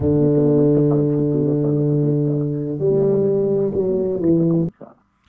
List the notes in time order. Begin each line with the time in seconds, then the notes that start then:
0.00 D3
2.78 G3
3.74 F#3
4.20 E3